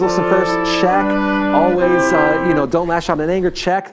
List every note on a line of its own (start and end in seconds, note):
0.00 0.93 F3
0.00 0.44 F4
0.00 0.88 A4
0.00 1.76 D5
0.44 0.88 E4
0.88 1.76 G3
0.88 1.77 D4
0.88 1.76 B4
1.76 2.65 C3
1.76 2.66 E4
1.76 2.68 G4
1.76 2.64 C5